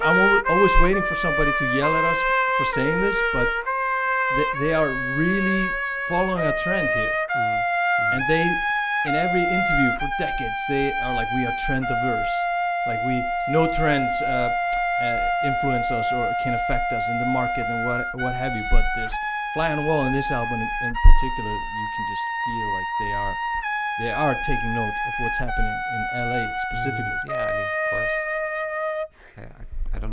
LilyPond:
\new Staff \with { instrumentName = "trumpet" } { \time 4/4 \tempo 4 = 66 ais'8 c''8 d''4 c''4 ais'4 | c''4 cis''2 dis''4 | f''4 gis''4 f''4 g''4~ | g''4 f''2.~ |
f''1 | fis''4 gis''2 ais''4~ | ais''2 gis''2 | fis''2 dis''2 | }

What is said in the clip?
I'm always waiting for somebody to yell at us for saying this, but they they are really following a trend here Mm-hmm. and they in every interview for decades they are like we are trend averse like we no trends uh, uh, influence us or can affect us in the market and what what have you but there's fly on the wall in this album in, particular you can just feel like they are they are taking note of what's happening in LA mm-hmm. specifically Yeah, I mean, of course. I, I I don't